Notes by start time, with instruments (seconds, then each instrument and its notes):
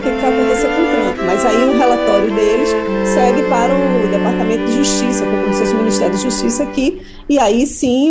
0.00 cello A3, viola C4, violin A4 F5
0.57 cello B3, viola D4
1.15 cello C4, viola E4, violin G4 E5
1.68 cello B3, violin D5
2.28 cello A3, violin A4 C5
2.86 cello G3
3.40 cello F#3, viola D4
4.54 cello G3, violin G4 B4